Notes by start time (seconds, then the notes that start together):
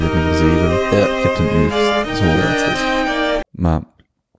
0.00 D#4 G4 A#4 D#5
0.66 C4 C5
1.35 G#3 G#4
1.69 D5 F5
2.03 D#4 A#4 D#5 G5
2.38 D4
2.72 C4 D#4
3.06 A#3 D5